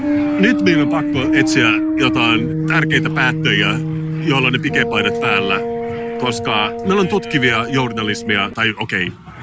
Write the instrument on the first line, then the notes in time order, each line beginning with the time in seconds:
tuba
0.00 D4
1.20 D#4
2.34 D#3
4.68 A#3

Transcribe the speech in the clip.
Nyt meidän on pakko etsiä jotain tärkeitä päättöjä, joilla on ne pikepaidat päällä. Koska meillä on tutkivia journalismia, tai okei, okay,